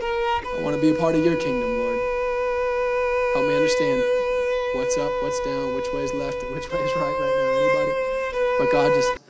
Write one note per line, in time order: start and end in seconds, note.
0.00 0.42 A#4
0.44 6.69 B4
6.69 8.32 C5
8.32 9.16 B4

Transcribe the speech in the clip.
I want to be a part of your kingdom, Lord. Help me understand what's up, what's down, which way is left, which way is right right now. Anybody? But God just